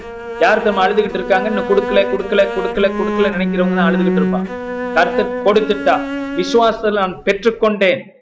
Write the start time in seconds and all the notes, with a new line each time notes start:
0.00 A#3
1.10 B3
2.20 A#3
2.77 G#3
3.34 F#3
4.47 B3
5.55 C#4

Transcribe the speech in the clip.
யார் நம்ம அழுதுகிட்டு இருக்காங்க? இன்னும் கொடுக்கல கொடுக்கல கொடுக்கல கொடுக்கல நினைக்கிறவங்க தான் அழுதுகிட்டு இருப்பான். கர்த்தர் கொடுத்துட்டா. விசுவாசத்துல நான் பெற்றுக்கொண்டேன்.